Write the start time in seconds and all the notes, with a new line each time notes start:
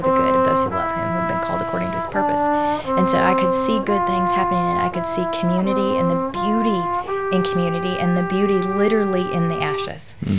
0.01 C4
0.70 E4
2.12 D4
2.83 C4
3.86 F4
4.92 E4
5.63 C4
6.33 F4
7.07 G4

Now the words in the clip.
the good of those who love him who have been called according to his purpose. And so i could see good things happening and i could see community and the beauty in community and the beauty literally in the ashes.